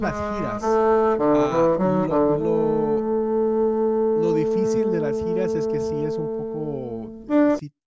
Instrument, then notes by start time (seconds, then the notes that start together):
bassoon
0.01 G#3
0.61 A3
1.17 D3
1.50 E3
1.77 F#3
2.09 D3
2.37 A3
7.28 D4